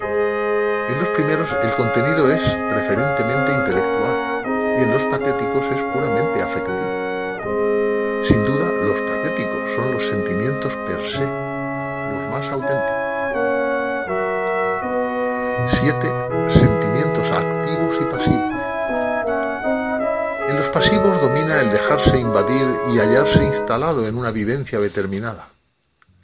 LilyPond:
<<
  \new Staff \with { instrumentName = "trumpet" } { \time 4/4 \tempo 4 = 81 dis''2 f''4 dis''4 | f''4 fis''4 dis''4 f''4~ | f''4 fis''4 dis''2~ | dis''2. e''4~ |
e''4 gis''4 fis''4 e''4 | dis''2 e''2~ | e''8 fis''8 gis''4 fis''4 e''4 | dis''2 cis''4 b'4 | }
  \new Staff \with { instrumentName = "horn" } { \time 4/4 c''2 cis''4 dis''4 | cis''4 ais'4 gis'2 | ais'2 gis'2~ | gis'1~ |
gis'4 cis''2 ais'4 | b'1~ | b'4 e''4. dis''4 cis''8~ | cis''4 c''4 gis'2 | }
  \new Staff \with { instrumentName = "trombone" } { \time 4/4 gis'1~ | gis'4 cis'4 dis'4 cis'4~ | cis'2 c'2~ | c'2. cis'4~ |
cis'4 e'4 cis'4 fis'4~ | fis'2 gis'2~ | gis'8 fis'8 e'8 dis'8 cis'8 dis'8 e'8 gis'8 | a'4 gis'8 fis'8 e'4 dis'4 | }
  \new Staff \with { instrumentName = "tuba" } { \time 4/4 gis2 cis'4 c'4 | cis'8 c'8 ais4 c'4 cis'4 | ais4 fis4 gis2~ | gis2. cis4~ |
cis4 cis'4 ais4 fis4 | b4 b,4 e2 | e'8 dis'8 cis'8 b8 ais8 c'8 cis'4 | fis4 gis4 cis'4 gis4 | }
>>